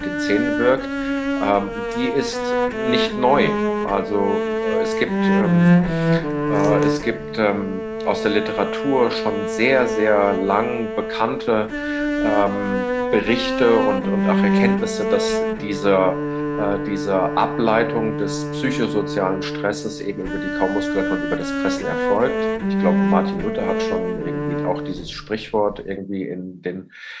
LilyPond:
\new Staff \with { instrumentName = "cello" } { \time 4/4 \tempo 4 = 77 d'4 cis'4 ais4 b8 a8 | gis4 a4. g8 f8 e8 | d4 a2.~ | a2. d'4 |
b4 c'4 g4 a4 | d1~ | d2 d'4. cis'8 | b8 a8 g4 a4 d4 | }